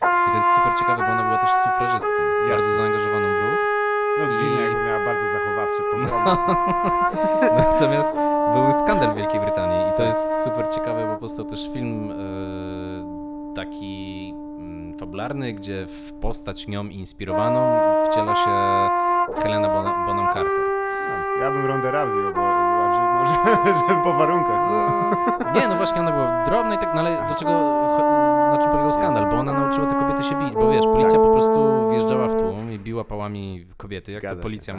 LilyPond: \new Staff \with { instrumentName = "trombone" } { \time 4/4 \tempo 4 = 59 f'4 fis'4 gis'2~ | gis'2 f'4 dis'4 | d'4 dis'2 d'4~ | d'1~ |
d'4 dis'4 f'4 dis'8 f'8 | g'2 f'2~ | f'4 e'2 d'4~ | d'4 cis'4 a2 | }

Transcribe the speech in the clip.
I to jest super ciekawe, bo ona była też sufrażystką, Jasne. bardzo zaangażowaną w ruch. No I- jakby miała bardzo zachowawcze poglądy. Natomiast był skandal w Wielkiej Brytanii i to Tak. jest super ciekawe, bo powstał też film e, taki mm, fabularny, gdzie w postać nią inspirowaną wciela się Helena Bonham Carter. No, ja bym Ronda Rousey bardziej może, żeby po warunkach było. Nie, no właśnie ona była drobna i tak, no ale do czego, na czym polegał skandal? Bo ona nauczyła te kobiety się bić, bo wiesz, policja Tak. po prostu wjeżdżała w tłum i biła pałami kobiety, jak Zgadza to się, policja tak.